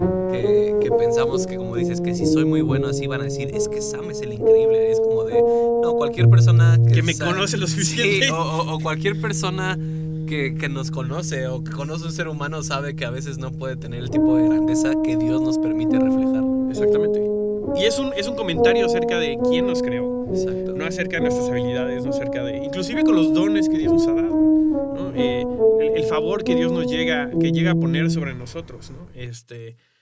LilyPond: \new Staff \with { instrumentName = "tuba" } { \time 4/4 \tempo 4 = 68 fis8 gis8 ais8 fis8 f8 dis8 cis4 | gis4 a4 ais4 ais,4 | dis1~ | dis1 |
dis'2 c'4 gis4 | cis'4 ais4 b4 fis4 | b4 cis'4 dis'4 e'8 dis'8 | cis'8 b8 a4 b4 e4 | }